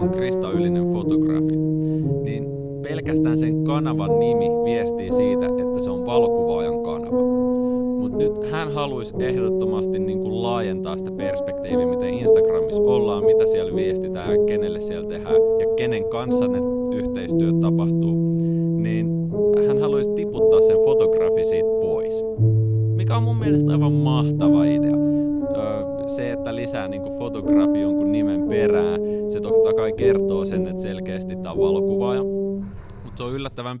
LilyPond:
\new Staff \with { instrumentName = "tuba" } { \time 4/4 \tempo 4 = 59 fis8 f8 dis4 cis4 dis4 | ais4 b4 ais4 b4 | gis4 fis2 cis'8 b8 | a8 gis8 a8 fis8 gis4 a4 |
b4 e2 gis4 | a2 a,4 d4 | d'4 cis'2 d'4 | gis4 a8 g8 fis4 g4 | }